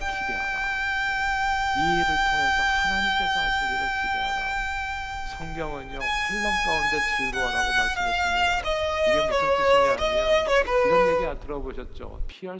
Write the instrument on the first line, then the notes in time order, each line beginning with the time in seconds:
violin
0.00 G5
5.99 G#5
7.32 F#5
7.95 F5
8.64 D#5
9.30 C#5
9.98 D#5
10.47 C#5
10.65 B4